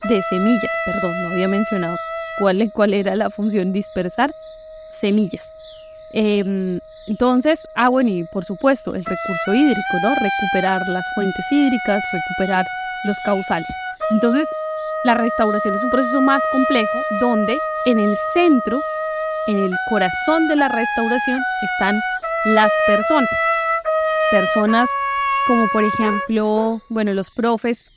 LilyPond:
\new Staff \with { instrumentName = "trumpet" } { \time 4/4 \tempo 4 = 73 e''2. dis''4~ | dis''1~ | dis''2. e''8 fis''8 | g''4 fis''2.~ |
fis''4 dis''2.~ | dis''1 | fis''4 gis''4 fis''4 e''8 dis''8 | e''4 dis''4 cis''2 | }